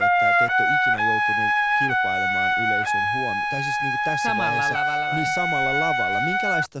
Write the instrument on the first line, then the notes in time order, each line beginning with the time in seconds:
trumpet
0.00 F5
0.48 F#5
0.97 G#5
1.89 F#5
2.84 G#5
4.74 F#5